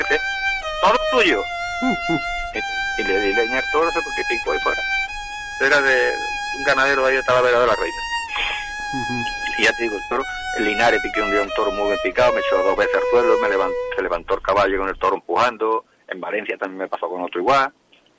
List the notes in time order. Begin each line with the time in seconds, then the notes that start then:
0.00 G5
0.62 D#5
1.26 F5
2.54 G5
3.81 G#5
4.46 G5
5.08 G#5
7.67 A#5
8.27 G#5
10.19 F#5
11.13 E5
11.47 D#5
12.15 C#5
12.76 B4